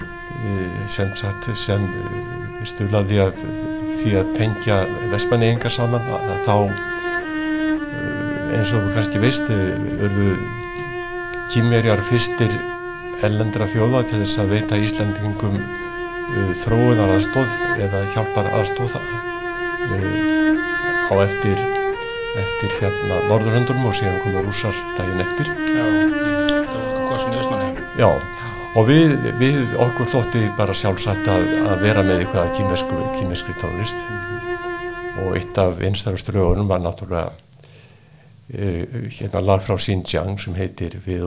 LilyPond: \new Staff \with { instrumentName = "cello" } { \time 4/4 \tempo 4 = 54 f'2. dis'4 | f'4 g'4 f'8 dis'8 d'4~ | d'4 f'2. | dis'2 f'4 dis'8 f'8 |
g'4 f'4 dis'8 f'8 g'8. ais'16~ | ais'8 gis'8 g'4 f'4 dis'8 d'8 | c'4 f'2. | dis'8 d'8 c'4 f'2 | }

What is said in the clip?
sem, sagt, sem uh, stulaði að því að tengja vestmanneyingar saman að, þá uh, eins og þú kannski veist urðu kýmverjar fyrstir ellendra þjóða til þess að veita Íslandingum þróunar aðstóð eða hjálpar aðstóð á eftir eftir hérna Norðurlöndunum og síðan komu rússar daginn eftir. Já, í Ösmanni. Já, og við, við okkur þótti bara sjálfsagt að, að vera með eitthvað kýmesku, kýmeskri tónlist og eitt af einstakastur lögunum var náttúrulega uh, hérna lag frá Xinjiang sem heitir Við